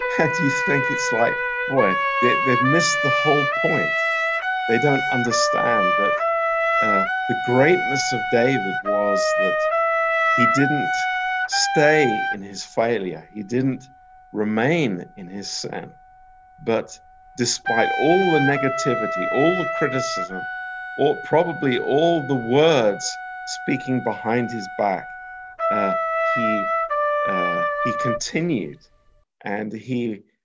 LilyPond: \new Staff \with { instrumentName = "trumpet" } { \time 4/4 \tempo 4 = 68 b'2 cis''4 d''4 | e''4 fis''4 d''4 e''4 | fis''2 dis''4 e''4 | fis''4 g''4 fis''2~ |
fis''1 | g''4 e''2 fis''4~ | fis''1~ | fis''4 e''4. d''4. | }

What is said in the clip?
and you think it's like, boy, they, they've missed the whole point. They don't understand that uh, the greatness of David was that he didn't stay in his failure. He didn't remain in his sin. But despite all the negativity, all the criticism, or probably all the words speaking behind his back, uh, he uh, he continued, and he